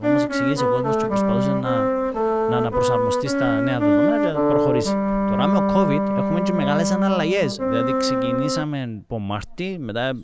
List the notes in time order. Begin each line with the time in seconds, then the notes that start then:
0.02 D4
0.28 C#4
0.56 B3
0.83 A3
1.08 G3
1.62 C4
2.13 A3
2.71 B3
3.23 C#4
3.78 D4
4.33 D3
4.84 G3
7.58 C4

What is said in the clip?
Όμως εξηγήσει ο κόσμος και προσπαθούσε να, να, να προσαρμοστεί στα νέα δεδομένα και να προχωρήσει. Τώρα με ο COVID έχουμε και μεγάλες αναλλαγές. Δηλαδή ξεκινήσαμε από Μάρτι, μετά